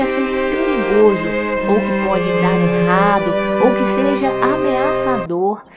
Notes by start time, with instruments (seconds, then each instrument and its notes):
0.00 cello C4, viola D#4, violin G4 C5
0.53 cello A#3
1.05 cello G#3, violin C5
1.61 cello G3
2.09 cello F3, viola G#4, violin D5
3.14 cello G3, viola G4, violin B4
4.20 cello C3, violin C5 D#5